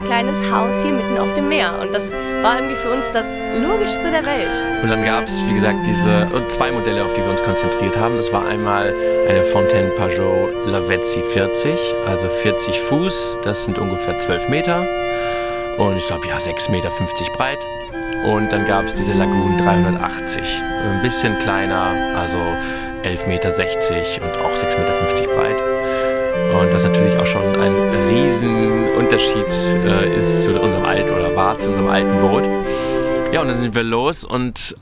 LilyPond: <<
  \new Staff \with { instrumentName = "violin" } { \time 4/4 \tempo 4 = 57 d''2 e''4 f''4 | g''4 a''4 d''2 | c''2 d''2~ | d''4 f''2 ais''4~ |
ais''4 g''4 a''4 g''4~ | g''2 e''4 f''4 | e''4 d''2 c''4~ | c''4 d''4 b'4 c''4 | }
  \new Staff \with { instrumentName = "violin" } { \time 4/4 b'2 c''2~ | c''2 ais'2 | c''2 ais'2~ | ais'4 d''2.~ |
d''4 c''2.~ | c''2. d''4 | c''2 b'4 g'4 | a'2 g'2 | }
  \new Staff \with { instrumentName = "viola" } { \time 4/4 g'2. c'4 | e'4 f'2.~ | f'1~ | f'1~ |
f'4 e'4 f'4 e'4~ | e'2 a'4 g'4~ | g'4 a'4 g'8 f'8 e'4 | f'2 d'4 e'4 | }
  \new Staff \with { instrumentName = "cello" } { \time 4/4 g2 c'8 ais8 a4 | ais8 a8 g8 f8 ais2 | a2 ais2~ | ais1~ |
ais4. a8 g8 f8 c'4~ | c'2. b4 | c'4 f4 g4 c4 | f8 e8 d4 g4 c4 | }
>>